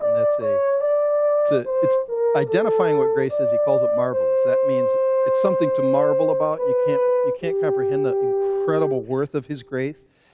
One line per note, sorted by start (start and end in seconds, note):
0.00 0.40 D5
0.40 0.80 C#5
0.80 1.63 D5
1.64 2.05 C5
2.08 2.46 A#4
2.46 3.28 A4
3.29 4.11 D5
4.11 6.56 C5
6.56 7.39 B4
7.41 9.06 G4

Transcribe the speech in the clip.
And that's a, it's, a, it's identifying what grace is. He calls it marvelous. That means it's something to marvel about. You can't, you can't comprehend the incredible worth of his grace.